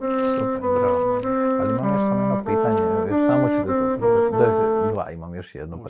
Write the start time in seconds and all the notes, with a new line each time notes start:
0.00 C4
0.60 B3
1.21 C4
1.81 G3
2.44 A3
3.09 D4
3.66 C4
4.00 A#3
4.30 A3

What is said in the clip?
Super, bravo. Ali imam još samo jedno pitanje, još samo ću te to pitati. Je dva, imam još jedno Može.